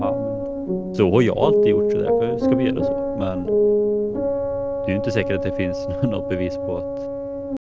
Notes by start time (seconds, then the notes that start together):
0.00 C#4
0.66 F#3
1.40 G#3
2.05 A#3
2.40 C4
2.78 C#4
3.45 G#3
4.14 C#4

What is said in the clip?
ja, men så har jag alltid gjort så därför ska vi göra så. Men det är ju inte säkert att det finns något bevis på att